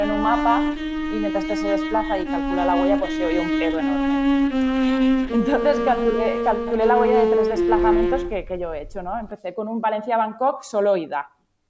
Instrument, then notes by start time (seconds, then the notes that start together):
viola
0.00 D4
0.76 D#4
2.25 C#4
3.03 D#4
3.79 C#4
4.50 C4
5.29 A#3
6.79 A3
7.55 F3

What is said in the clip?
en un mapa y mientras te se desplaza y calcula la huella, pues se oye un pedo enorme. Entonces calculé, calculé la huella de tres desplazamientos que, que yo he hecho. ¿no? Empecé con un Valencia-Bangkok solo ida